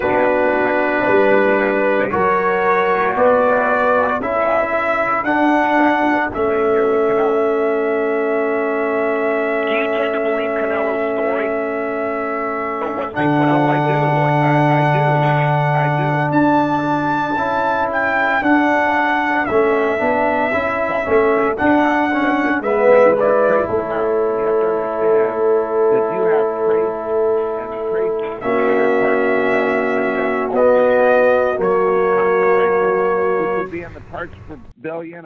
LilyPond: <<
  \new Staff \with { instrumentName = "trumpet" } { \time 4/4 \tempo 4 = 57 b'2 cis''4 d''4 | e''4 fis''4 e''2~ | e''1~ | e''8 fis''2. a''8~ |
a''4 g''8 fis''4 e''4.~ | e''8 fis''4 e''8 d''8 cis''4.~ | cis''2. e''4~ | e''4 dis''4 cis''2 | }
  \new Staff \with { instrumentName = "horn" } { \time 4/4 fis'4 b'4 ais'4 b'4 | a'1~ | a'1~ | a'1~ |
a'1~ | a'4. b'4 a'4.~ | a'2. fis'4~ | fis'1 | }
  \new Staff \with { instrumentName = "trombone" } { \time 4/4 d'2 fis'2 | e'4 d'4 cis'2~ | cis'1~ | cis'8 d'2.~ d'8~ |
d'8 e'4 d'4 cis'8 d'8 e'8 | cis'8 d'8 cis'8 b8 e'2~ | e'2. cis'4~ | cis'4 b4 ais2 | }
  \new Staff \with { instrumentName = "tuba" } { \time 4/4 b4 g4 fis4 b4 | cis'4 d'4 a2~ | a1~ | a8 d2. d'8~ |
d'8 cis'4 d'4 a8 b8 cis'8 | a8 d'4 gis4 a4.~ | a2. ais4~ | ais4 b4 fis2 | }
>>